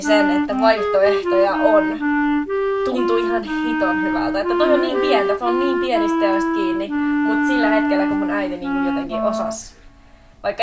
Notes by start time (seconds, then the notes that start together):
0.00 D4
0.48 C4
0.74 G#4
1.01 G4
1.22 F4
1.48 D#4
1.96 D4
2.45 G4
2.93 F4
3.44 D#4
4.41 F4
4.90 G4
5.42 F4
5.90 E4
6.86 D4
8.59 C#4
9.07 A3